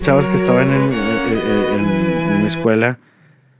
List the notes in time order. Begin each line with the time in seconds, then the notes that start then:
0.00 F#3 F#4 A#4 C#5
0.67 G#3 B4
0.88 A#3 C#4 C#5 F#5
1.33 B3 F#4 B4 D#5
1.77 E3 E4 G#5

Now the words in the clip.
chavas que estaban en mi, eh, eh, en, en mi escuela